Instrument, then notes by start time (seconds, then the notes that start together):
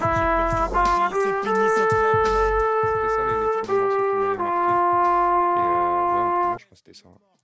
trombone
0.00 E4
0.74 F4
1.11 G4
1.45 A4
3.68 G4
4.38 F4